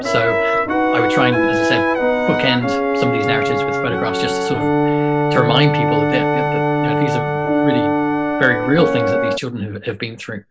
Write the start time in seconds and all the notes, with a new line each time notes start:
0.00 C#4 E4 A#4 E5
0.66 D#4 F#4 B4 F#5
1.32 E4 G#5
1.95 B3 D#4 F#5
2.60 C#4 G#4 F5
3.26 C#3
3.88 F#3 A4 F#5
4.54 D3 D4
7.45 D4
8.43 B4
8.74 A#3 C#4 C#5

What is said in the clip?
So I would try and, as I said, bookend some of these narratives with photographs just to sort of to remind people that, that you know these are really very real things that these children have, have been through.